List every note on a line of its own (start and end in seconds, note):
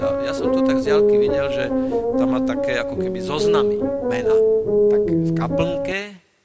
0.00 0.41 C#4
0.43 0.84 C4
0.84 1.26 G#3
1.27 1.68 C#4
1.68 1.89 C4
1.91 2.12 A#3
2.12 2.53 C4
2.53 2.95 C#4
2.95 3.37 F#3
3.37 3.79 G#3
3.80 4.01 C#4
4.01 4.22 B3
4.23 4.65 A3
4.66 5.05 G#3
5.05 5.48 E3
5.49 5.91 C#4